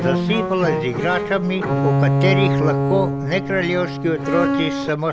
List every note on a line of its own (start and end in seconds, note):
0.00 0.31 F3
0.31 0.63 F#3
0.63 0.95 D#3
0.98 1.63 G#3
1.65 4.23 C#3
4.23 4.88 C#4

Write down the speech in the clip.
zasipala z igračami, o katerih lahko nekraljevski otroci samo